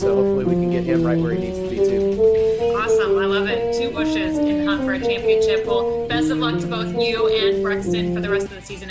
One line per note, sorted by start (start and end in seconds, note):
0.00 0.41 G3
0.44 0.86 F3
0.86 1.29 E3
1.30 1.74 F#3
1.76 2.16 G3
2.16 2.58 A3
2.58 2.80 A#3
2.85 3.05 A3
3.05 3.48 G3
3.49 3.92 A#3
3.95 4.34 D#4
4.34 4.77 D4
4.77 4.99 C4
5.01 5.21 A#3
5.21 5.64 A3
5.66 6.09 A#3
6.10 6.51 D#3
6.51 6.94 F3
6.94 7.16 A#3
7.17 7.39 A3
7.39 7.83 G3
7.85 8.27 F3
8.27 8.46 G3